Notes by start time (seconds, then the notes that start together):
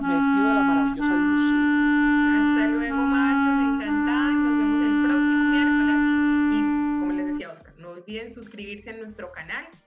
0.00 C#4
0.97 D4
2.87 C#4
3.84 D4